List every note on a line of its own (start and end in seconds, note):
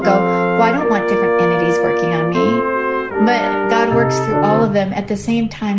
0.00 0.79 F3
0.00 0.79 C4
0.00 0.78 A4
0.00 0.79 F5
0.79 2.32 A#3
0.79 2.72 F4
0.79 2.33 D5
2.32 3.10 A3
2.32 3.10 C4
2.32 3.10 C5
2.72 3.11 F#4
3.10 3.88 G3
3.10 3.88 D4
3.10 4.28 G4
3.10 3.88 A#4
3.88 4.29 C3
3.88 4.27 D#4
3.88 4.67 A4
4.28 4.68 D3
4.28 4.46 D4
4.28 4.67 F#4
4.46 4.66 C4